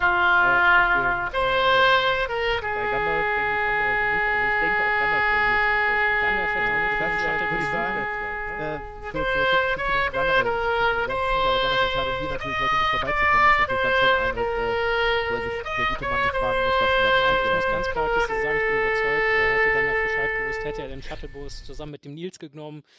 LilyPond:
\new Staff \with { instrumentName = "oboe" } { \time 4/4 \tempo 4 = 92 f'2 c''4. ais'8 | gis'1~ | gis'1~ | gis'2 c''4 cis''8 c''8 |
ais'4 c''2 dis''4 | d''4 c''4 ais'2 | dis''8 cis''8 c''2~ c''8 ais'8 | a'1 | }